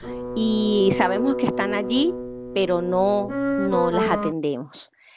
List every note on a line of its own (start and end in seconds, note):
0.02 3.27 B2
3.27 3.69 C#4
3.69 3.90 B3
3.91 4.08 A3
4.08 4.29 G#3